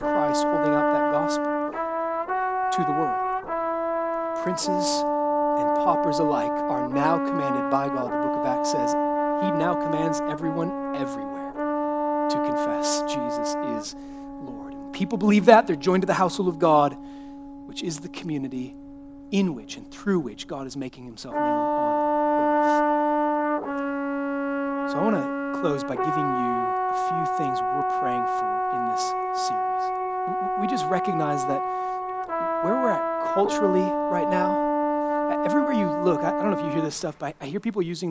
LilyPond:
\new Staff \with { instrumentName = "trombone" } { \time 4/4 \tempo 4 = 52 d'4. e'8 fis'4 e'4 | d'2 cis'4 d'4~ | d'4 cis'4 d'2 | cis'1~ |
cis'2~ cis'8 d'4.~ | d'8 cis'2 fis'4.~ | fis'1 | e'4 d'2. | }